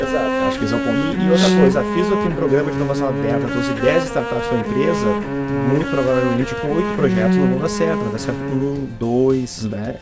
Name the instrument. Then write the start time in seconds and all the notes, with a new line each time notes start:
cello
0.00 C4
0.56 C#4
1.15 F#3
1.72 G#3
2.32 C#3
3.47 C#4
3.79 C4
4.06 A#3
4.64 G#3
5.23 C#3
5.83 C#4
6.09 C4
6.42 A#3
6.69 G#3
7.00 F#3
7.56 G#3
8.15 C#3